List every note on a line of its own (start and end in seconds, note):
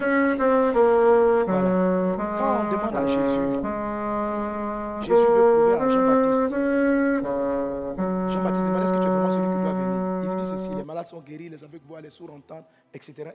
0.00 0.35 C#4
0.38 0.73 C4
0.73 1.46 A#3
1.46 2.17 F#3
2.17 2.89 G#3
2.90 3.62 C#3
3.62 5.06 G#3
5.08 5.78 A#3
5.78 6.50 C4
6.50 7.22 C#4
7.22 7.95 C#3
7.96 10.84 F#3